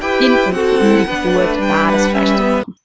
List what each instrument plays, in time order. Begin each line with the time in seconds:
0.00 cello E4, viola G4, violin B4 G5
0.51 cello C4, viola F#4, violin A4 F#5
0.81 viola E4
1.06 cello B3, viola D4, violin B4
1.33 cello A3
1.58 cello G3, violin G5
1.88 violin F#5
2.12 viola C#4, violin E5
2.37 viola B3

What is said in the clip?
in und um die Geburt da das Fleisch zu kochen.